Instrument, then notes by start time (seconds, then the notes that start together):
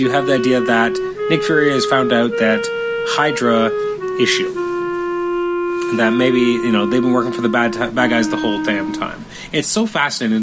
clarinet
0.00 F#4
1.14 G#4
2.28 A#4
3.41 G#4
3.97 F#4
4.53 F4
7.93 D#4